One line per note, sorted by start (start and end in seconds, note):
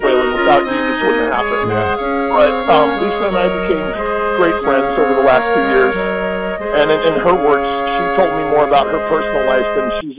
0.00 0.34 D#4
0.00 0.34 F#4
0.00 0.63 A#4
0.00 0.66 D#5
0.34 0.64 C#4
0.34 0.66 F4
0.63 0.97 C4
0.63 1.32 D#4
0.63 1.29 D#5
0.63 1.65 G#5
0.99 1.32 A#3
1.32 1.98 G#3
1.32 2.65 G#4
1.32 1.66 C#5
1.67 1.97 C5
1.67 1.95 F#5
1.95 2.32 C#4
1.95 3.95 C#5
1.95 3.27 F5
2.32 2.65 C4
2.65 2.95 A#3
2.65 2.96 C#4
2.95 3.28 G#3
2.95 3.29 G#4
3.29 3.94 F#3
3.29 3.96 A#4
3.29 4.60 D#5
3.94 4.60 G#3
3.94 5.27 G#4
3.94 4.62 C5
4.60 4.93 C#4
4.60 6.60 C#5
4.60 5.94 F5
4.94 5.27 C4
5.27 5.61 A#3
5.27 6.59 A#4
5.61 5.93 G#3
5.93 6.58 F#3
5.93 7.26 D#5
6.58 7.24 G#3
6.58 10.01 G#4
6.58 7.26 C5
7.26 8.73 C#3
7.26 8.73 C#5
7.26 8.76 F5
8.73 10.01 G#3
8.73 10.01 C5
8.73 10.01 D#5